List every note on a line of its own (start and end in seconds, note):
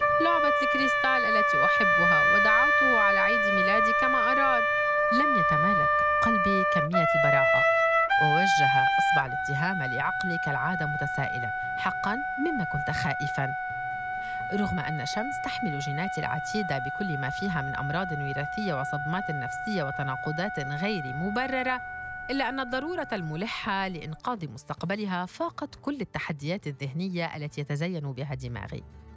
0.00 6.89 D5
6.93 8.08 E5
8.09 9.24 G5
9.25 24.20 F#5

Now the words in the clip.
لعبة الكريستال التي أحبها ودعوته على عيد ميلادي كما أراد. لم يتمالك قلبي كمية البراءة. ووجه إصبع الاتهام لعقلي كالعادة متسائلا حقا مما كنت خائفا. رغم أن شمس تحمل جينات العتيدة بكل ما فيها من أمراض وراثية وصدمات نفسية وتناقضات غير مبررة إلا أن الضرورة الملحة لإنقاذ مستقبلها فاقت كل التحديات الذهنية التي يتزين بها دماغي.